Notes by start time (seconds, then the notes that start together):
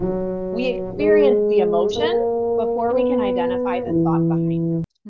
0.00 F#3
0.98 G#3
1.95 A#3
2.90 B3
3.87 E3